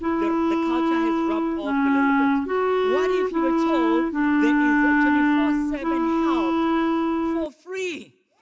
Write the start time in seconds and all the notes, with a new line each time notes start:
0.00 E4
1.62 C#4
2.45 F#4
3.30 E4
4.11 D4
5.81 E4